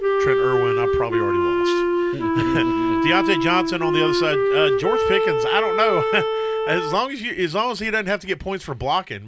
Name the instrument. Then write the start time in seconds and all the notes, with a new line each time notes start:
clarinet
0.00 G4
1.09 F4
2.17 E4
3.77 F4
4.28 G4
4.81 A4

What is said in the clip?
Trent Irwin, I'm probably already lost. Diontae Johnson on the other side. Uh, George Pickens, I don't know. as long as you, as long as he doesn't have to get points for blocking,